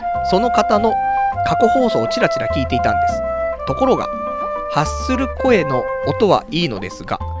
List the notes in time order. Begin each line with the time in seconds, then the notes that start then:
0.00 F5
0.88 G5
1.35 F5
1.79 E5
2.69 F5
3.11 E5
3.57 D5
5.37 C5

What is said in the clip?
その方の過去放送をちらちら聞いていたんです。ところが、発する声の音はいいのですが、